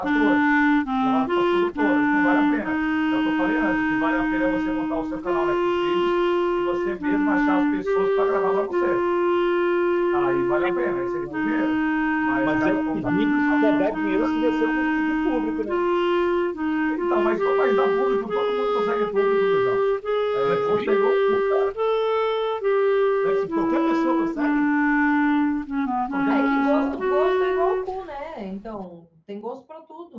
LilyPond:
\new Staff \with { instrumentName = "clarinet" } { \time 4/4 \tempo 4 = 69 d'4 c'8 f'8 d'4 dis'4~ | dis'2 f'2 | d'4 g'4 f'2~ | f'4 dis'2 d'4 |
dis'2 f'4 dis'8 f'8 | g'4 gis'4 g'4 gis'4 | g'4 a'4 g'4 e'4 | d'4. cis'16 b16 cis'4 fis'4 | }